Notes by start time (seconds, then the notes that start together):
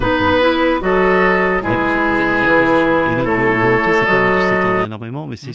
0.00 B3 D#4 B4
0.40 E4
0.80 F#3 F#4 A4 D#5
1.61 G#3 E4 G#4 B4
2.45 E3
3.24 A3 A4 C#5
4.05 F#3 F#4 D#5